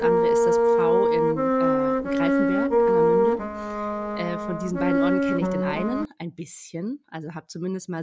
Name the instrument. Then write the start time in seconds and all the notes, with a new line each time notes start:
bassoon
0.00 A#3
1.35 C4
2.03 C#4
2.69 A#3
3.38 G#3
4.72 C#4
5.40 F#3
5.73 G#3